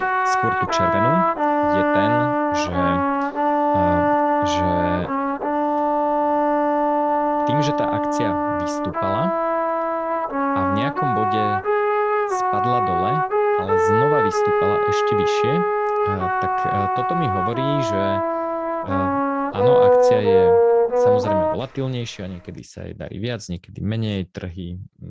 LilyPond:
\new Staff \with { instrumentName = "trombone" } { \time 4/4 \tempo 4 = 89 fis'4 e'4 d'2 | cis'4 d'2~ d'8 cis'8 | d'1~ | d'4~ d'16 e'2 cis'8.~ |
cis'16 fis'4 gis'4 fis'4. gis'16~ | gis'16 a'4 gis'2~ gis'8. | fis'2 e'2 | cis'4 b4 ais4 b8 dis'8 | }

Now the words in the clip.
skôr tú červenú, je ten, že, že tým, že tá akcia vystúpala a v nejakom bode spadla dole, ale znova vystúpala ešte vyššie, tak toto mi hovorí, že áno, akcia je samozrejme volatilnejšia, niekedy sa jej darí viac, niekedy menej, trhy